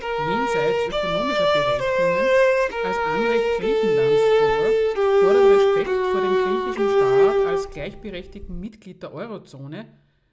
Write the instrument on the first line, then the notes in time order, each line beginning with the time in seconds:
violin
0.00 A#4
0.91 D5
1.79 C5
2.71 A#4
3.61 A4
4.95 G4
5.85 F#4
6.76 G4